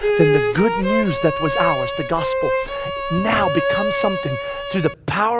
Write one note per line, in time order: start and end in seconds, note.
0.00 0.54 G#4
0.56 0.82 A#4
0.82 1.05 C5
1.05 2.13 C#5
2.16 2.67 C5
2.67 4.94 C#5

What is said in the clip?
then the good news that was ours, the gospel, now becomes something through the power